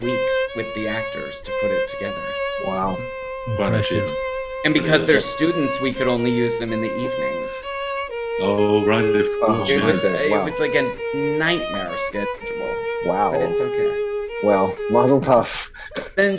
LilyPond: \new Staff \with { instrumentName = "violin" } { \time 4/4 \tempo 4 = 126 c''4 cis''2 c''4 | cis''2 c''2~ | c''2. cis''4~ | cis''8 c''8 ais'4 c''2 |
cis''4 ais'4 gis'2 | cis''2 b'4 ais'4 | dis''4 cis''8 b'8 ais'2 | gis'2 ais'4 gis'4 | }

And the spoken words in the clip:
weeks with the actors to put it together. Wow. Quite an Impressive. achievement. And because they're students, we could only use them in the evenings. Oh, right, of Oh. It was it wow. was like a nightmare schedule, Wow. but it's okay. Well, Mazel Tov. Then